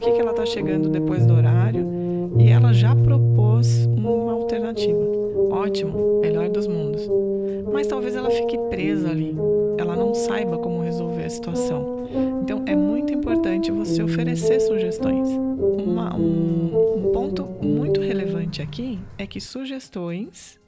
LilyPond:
\new Staff \with { instrumentName = "tuba" } { \time 4/4 \tempo 4 = 104 ais4 dis4 ais,4 f4 | ais,2. ais4~ | ais16 gis4 g4 gis4.~ gis16~ | gis16 g4 gis4 ais4 dis8.~ |
dis16 gis4 ais2~ ais8. | b4 c'4 d'4 e'4 | e4 a4 c'4 g8 f8 | e4 a8 g8 fis8 d8 g4 | }